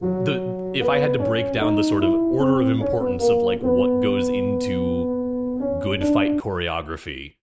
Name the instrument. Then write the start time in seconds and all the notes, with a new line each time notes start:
tuba
0.01 F#3
0.80 B3
1.19 C#4
1.60 D#4
2.00 E4
2.38 C4
2.80 C#4
2.99 B3
3.19 A#3
3.63 B3
5.60 C#4
6.00 D4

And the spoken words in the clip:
the if I had to break down the sort of order of importance of like what goes into good fight choreography